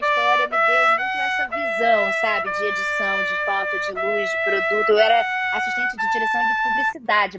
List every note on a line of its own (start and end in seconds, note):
0.01 0.50 D5
0.51 0.98 E5
0.98 1.47 F#5
1.51 2.45 E5
2.45 3.94 D5
3.95 4.94 E5
4.96 5.95 F#5
5.97 6.93 A5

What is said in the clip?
história me deu muito essa visão, sabe, de edição, de foto, de luz, de produto. Eu era assistente de direção de publicidade,